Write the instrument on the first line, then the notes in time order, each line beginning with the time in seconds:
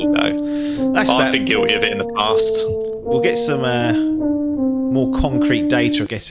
tuba
0.00 D4
0.76 C4
1.54 A#3
2.26 A3
3.05 A#3
3.80 D#4
4.20 D4
4.56 C4
5.30 D4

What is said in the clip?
You I've that. been guilty of it in the past. we'll get some uh, more concrete data, I guess,